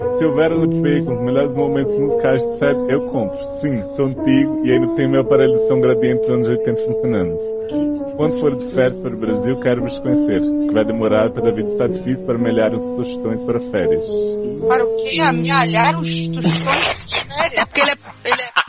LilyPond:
\new Staff \with { instrumentName = "tuba" } { \time 4/4 \tempo 4 = 115 b4 e4 b4 ais8 gis8 | ais4 b4 cis'2 | dis'4 e'4 a2~ | a2~ a8. d'8 cis'8 b16~ |
b8. fis4 b4 cis'8 d'8.~ | d'8. cis'8 b8 ais8 gis8 fis4 b16~ | b2~ b8 a8 gis4 | a4 e2. | }